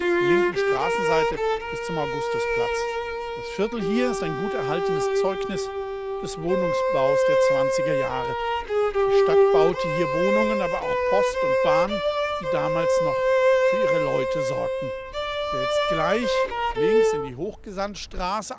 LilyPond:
\new Staff \with { instrumentName = "violin" } { \time 4/4 \tempo 4 = 111 f'4 g'8 ais'4 a'8 ais'4~ | ais'2. g'4~ | g'1 | c''2. ais'4 |
gis'8 g'4. c''2 | b'4 c''4 d''4 c''4~ | c''1 | d''2 c''8 ais'8 a'4 | }